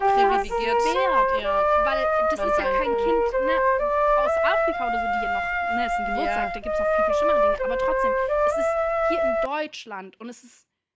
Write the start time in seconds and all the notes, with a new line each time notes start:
0.00 G4
0.49 A#4
0.93 C5
1.43 D5
1.89 D#5
2.38 D5
2.62 C5
2.83 A#4
3.32 C5
3.78 D5
4.26 E5
4.71 F5
6.62 D#5
7.09 D5
7.58 C5
8.28 D5
8.51 E5